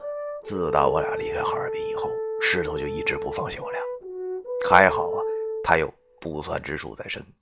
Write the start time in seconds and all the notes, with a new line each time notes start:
0.00 D5
0.43 A4
3.58 B4
4.01 F#4
4.44 B4
4.86 A4